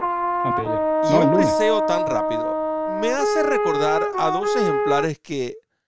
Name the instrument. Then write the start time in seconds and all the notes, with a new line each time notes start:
trombone
0.00 F4
0.64 D#4
3.18 G#4
4.13 F#4
4.42 G#4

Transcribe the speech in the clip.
Antes de ayer. Y un briseo tan rápido me hace recordar a dos ejemplares que,